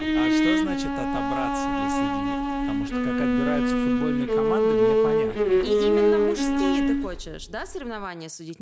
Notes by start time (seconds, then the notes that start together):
0.00 D#4
0.66 C#4
2.90 B3
4.27 A3
5.35 G#3
5.45 F#3
5.66 G#3
6.36 C#4